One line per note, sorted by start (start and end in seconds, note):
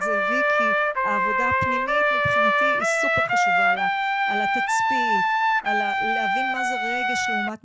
0.00 0.94 D5
0.95 1.87 C5
1.87 2.80 D5
2.80 3.27 E5
3.29 3.75 F5
3.76 4.67 G5
4.67 5.61 A5
5.64 6.55 G5
6.55 7.49 F#5